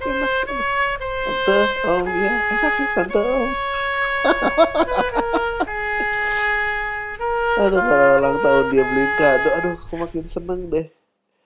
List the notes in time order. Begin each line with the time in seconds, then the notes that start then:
0.00 C5
0.46 C#5
0.99 C5
2.05 G#4
3.09 C#5
4.86 B4
5.12 A#4
5.66 G#4
7.19 A#4
7.74 F4
8.21 A#4
8.76 G#4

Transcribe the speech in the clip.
enak enak. Tante om ya enak ya tante om. Aduh kalau ulang tahun dia beliin kado aduh aku makin seneng deh.